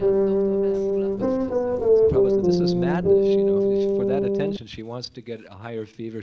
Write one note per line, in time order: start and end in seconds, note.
0.00 1.19 G3
1.20 1.50 C4
1.50 1.80 B3
1.80 2.10 A3
2.13 2.42 G3
2.42 3.02 F3
3.04 4.55 G3